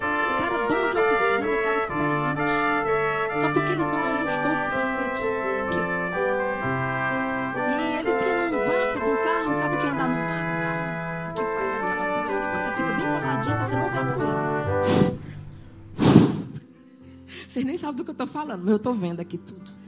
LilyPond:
<<
  \new Staff \with { instrumentName = "trumpet" } { \time 4/4 \tempo 4 = 127 d''4. e''8 f''4 e''4 | d''4 f''4 e''4 f''8 e''8 | d''2 e''2 | d''4. c''2~ c''8 |
d''8 e''8 f''4 e''4 c''4 | d''4 b'2. | c''4 d''4 b'4 c''8 b'8 | a'4 g'8 e'8 fis'4 g'4 | }
  \new Staff \with { instrumentName = "oboe" } { \time 4/4 a'4 ais'4 d''4 cis''4 | a'4 d''4 cis''4 d''4 | a'4 g'2 a'4~ | a'4 g'2.~ |
g'4 a'4 b'4 a'4~ | a'8 b'8 gis'2. | a'2 g'2~ | g'8 fis'8 g'4 d'2 | }
  \new Staff \with { instrumentName = "trombone" } { \time 4/4 f'4. g'8 a'8 ais'8 e'8 a'8 | f'4 a'2~ a'8 g'8 | f'8 e'8 d'4 c'2~ | c'4 b4 e'2 |
d'4 c'4 b4 e'4 | f'4 e'2.~ | e'4 d'2 c'8 d'8 | e'8 d'16 c'16 d'8 c'16 b16 a4 b4 | }
  \new Staff \with { instrumentName = "tuba" } { \time 4/4 d'8 c'8 ais4 a8 g8 a4 | d4 d'4 a4 d4 | d'8 c'8 b4 c'8 b8 a8 g8 | f4 g4 c4 c'4 |
b4 a4 gis4 a4 | d4 e2. | a8 g8 fis4 g8 fis8 e8 d8 | c8 a,8 b,8 c8 d4 g,4 | }
>>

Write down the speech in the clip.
Cara, dono de oficina, cara experiente. Só porque ele não ajustou o capacete. E ele vinha num vácuo de um carro, sabe o que é andar no vácuo? O carro que faz aquela poeira e você fica bem coladinho, você não vê a poeira. Vocês nem sabem do que eu estou falando, mas eu estou vendo aqui tudo.